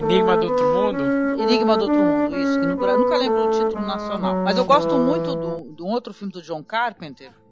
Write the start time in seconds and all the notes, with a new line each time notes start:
0.00 A3
0.45 B3
0.90 C#4
1.37 A3
1.85 D4
2.30 C#4
2.77 B3
3.23 A3
3.74 G#3
4.20 F#3
4.67 E3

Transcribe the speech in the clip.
Enigma do Outro Mundo? Enigma do Outro Mundo, isso, que no, nunca lembro o título nacional. Mas eu gosto muito de um outro filme do John Carpenter,